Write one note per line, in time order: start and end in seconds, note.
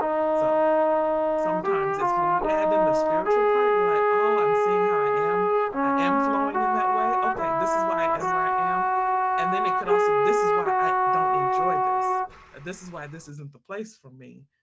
0.00 1.63 D#4
1.63 2.00 G4
2.00 2.41 F4
2.43 3.25 D#4
3.25 5.71 G#4
5.73 6.53 C#4
6.53 7.36 F#4
7.37 8.20 E4
8.20 9.84 F#4
9.86 10.65 G#4
10.65 12.29 F#4